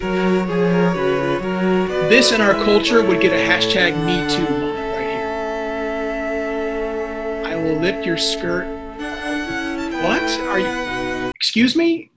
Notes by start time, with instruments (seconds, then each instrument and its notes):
0.00 cello F#3, viola F#4, violin A#4 C#5
0.47 cello F3, violin G#4, viola G#4
0.72 violin A#4
0.94 cello C#3, viola F#4, violin B4
1.20 viola F4
1.39 cello F#3, viola F#4, violin A#4
1.87 cello B3, violin B4 D5
2.12 cello A3
2.35 cello G#3, viola E4, violin E5
2.82 cello A3, violin A4 C#5
3.29 cello A2
3.77 cello D3, viola D4, violin F#5
4.73 cello A3, viola C#4, violin E5
8.98 viola D4, cello D4, violin F#5
9.45 cello C#4, viola E4
9.77 violin A5
9.91 cello B3, violin B4 G5
10.16 cello A3
10.38 cello B3, violin F#5
10.85 cello B2, viola D#4